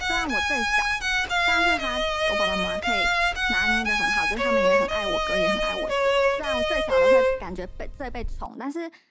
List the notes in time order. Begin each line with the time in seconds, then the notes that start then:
0.00 F#5
0.29 G#5
1.00 F#5
1.29 F5
1.78 D#5
2.83 F5
3.35 F#5
3.84 G#5
4.37 C#5
4.88 D#5
5.89 C#5
6.43 D#5
6.89 C5